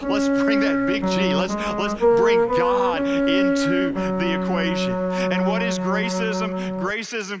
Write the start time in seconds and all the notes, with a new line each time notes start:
0.00 C#4
1.01 F#3
1.47 G#3
1.99 A#3
2.47 B3
2.93 C#4
3.94 F#3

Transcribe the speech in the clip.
let's bring that big G. Let's, let's bring God into the equation. And what is gracism? Gracism